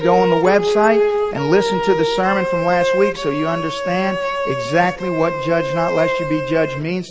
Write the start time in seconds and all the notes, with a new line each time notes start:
0.00 A#4
0.45 G#4
1.35 A#4
2.23 C5
3.15 C#5
4.98 C5